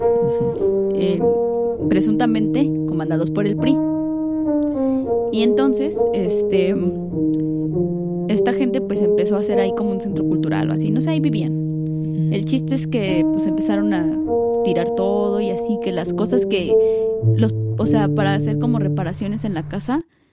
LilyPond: \new Staff \with { instrumentName = "tuba" } { \time 4/4 \tempo 4 = 101 ais4 g4 ais4 dis4~ | dis2 dis'4. d'8 | c'8 ais8 gis4 ais8 gis8 g8 f8 | dis4 f4 g4 gis4 |
ais4 dis2.~ | dis2 dis'2 | ais2. f8 g8 | a4 a,4 d2 | }